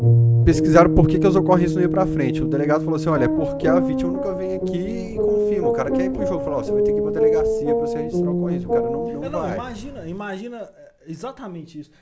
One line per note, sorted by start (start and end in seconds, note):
0.00 0.50 A#2
0.52 3.14 D#3
3.16 3.37 D#4
3.37 3.62 C#4
3.64 4.13 C4
4.13 4.60 C#4
4.60 5.10 F#3
5.15 5.62 G#3
5.62 5.87 A#3
5.89 6.14 C4
6.17 6.66 C#4
6.66 7.16 G#3
7.16 7.65 A3
7.65 8.12 A#3
8.12 8.62 F3
8.68 9.18 A#3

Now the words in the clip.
pesquisaram por que, que as ocorrências não iam pra frente. O delegado falou assim: olha, é porque a vítima nunca vem aqui e confirma. O cara quer ir pro jogo. Falou: ó, você vai ter que ir pra delegacia pra você registrar a ocorrência. O cara não, não É, não, vai. imagina, imagina é, exatamente isso.